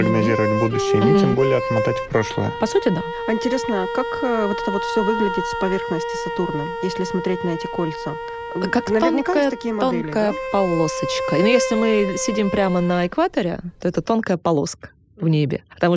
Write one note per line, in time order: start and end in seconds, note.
0.00 0.70 C5
0.70 1.37 G4
1.37 2.07 C5
2.12 10.28 A#4
10.28 13.07 C5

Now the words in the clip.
прогнозировать будущее, угу. ни тем более отмотать в прошлое. По сути, да. А интересно, как э, вот это вот все выглядит с поверхности Сатурна, если смотреть на эти кольца? Как Наверняка тонкая, есть такие модели, тонкая да? полосочка. И ну, если мы сидим прямо на экваторе, то это тонкая полоска в небе, потому